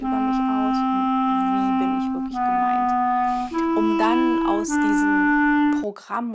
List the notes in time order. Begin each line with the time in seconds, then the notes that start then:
0.00 C4
2.32 B3
3.50 E4
4.67 D4